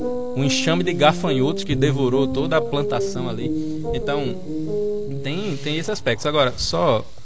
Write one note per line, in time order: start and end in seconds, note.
0.00 0.41 B3
0.41 0.83 C4
0.83 1.25 F3
1.25 1.68 G3
1.70 2.12 C3
2.12 2.52 C4
2.52 2.73 A#3
2.73 2.94 G#3
2.94 3.15 G3
3.15 3.36 F3
3.40 3.82 D#3
3.83 4.01 A#3
4.01 4.22 G#3
4.24 4.45 F#3
4.45 4.66 D#3
4.66 5.07 G#3
5.07 5.92 C#3